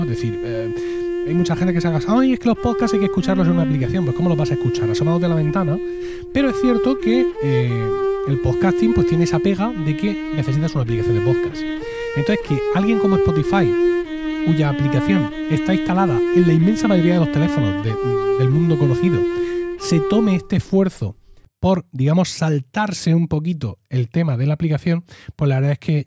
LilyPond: \new Staff \with { instrumentName = "viola" } { \time 4/4 \tempo 4 = 94 f'1 | g'4 c'4 f'2~ | f'2 g'4 f'8 a'8 | g'4 f'2 dis'4~ |
dis'4 f'4 dis'8 ais'4 gis'8 | g'4 f'4 dis'4 d'4 | dis'4 f'4 dis'4 d'4 | g'4 f'2 g'4 | }